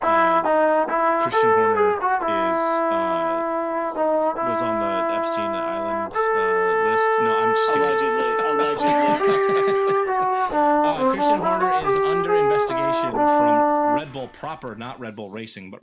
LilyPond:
\new Staff \with { instrumentName = "trombone" } { \time 4/4 \tempo 4 = 137 e'4 dis'4 e'4 a'4 | gis'8 fis'8 e'2.~ | e'4 dis'4 e'2~ | e'2 a'2~ |
a'1 | d'4 g'2 fis'4 | d'4 c'8 d'8 e'8 fis'8 g'4 | gis'4 e'4 d'2 | }